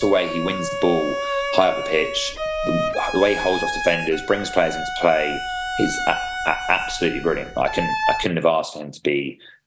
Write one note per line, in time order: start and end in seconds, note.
0.00 2.34 C#5
2.37 2.93 D#5
2.93 4.10 G#5
4.11 7.64 F#5
7.65 8.24 A5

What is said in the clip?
the way he wins the ball high up the pitch, the, the way he holds off defenders, brings players into play, is a, a, absolutely brilliant. I couldn't, I couldn't have asked for him to be